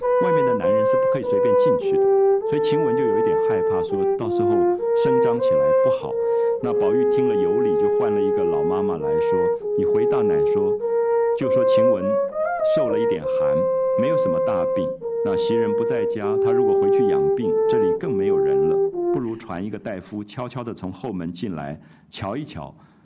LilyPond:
\new Staff \with { instrumentName = "horn" } { \time 4/4 \tempo 4 = 100 b'4 c''4 b'4 g'4 | a'2~ a'8 g'8 f'4 | ais'4 c''4 ais'4 gis'4~ | gis'2. ais'4 |
gis'2 ais'4 c''4 | cis''8 dis''16 f''16 dis''8 ais'8 c''2~ | c''4 ais'2 g'4~ | g'4 a'4 g'4. f'8 | }